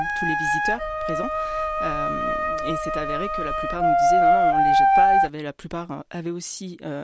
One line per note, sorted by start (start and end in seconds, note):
0.00 0.75 G#5
0.77 3.77 D#5
3.77 4.51 F5
4.51 5.26 G5